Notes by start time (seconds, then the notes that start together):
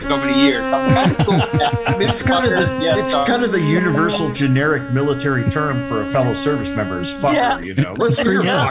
0.03 C#4
0.52 C4
1.11 A#3
2.21 C4
3.26 G#3
4.34 C#4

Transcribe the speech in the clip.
so many years. So I'm kind of cool with that. I mean, it's kind of the yes, it's sir. kind of the universal generic military term for a fellow service member is fucker. Yeah. You know, listen here, Yeah.